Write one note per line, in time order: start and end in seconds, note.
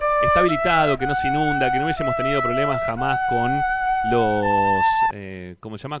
0.00 0.48 D5
0.48 0.96 E5
0.99 1.96 F#5
1.96 2.93 E5
2.95 4.41 F#5
4.41 5.11 A5